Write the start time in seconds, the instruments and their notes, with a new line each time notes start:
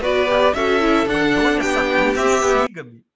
0.00 cello B3, viola F#4, violin B4 D5
0.26 viola G4
0.53 cello C#4, viola F#4, violin A4 E5
0.80 viola E4
1.06 cello D4, viola D4, violin F#5
1.60 cello B3, violin G4 G5
2.15 cello C4, viola G4, violin E5
2.42 cello B3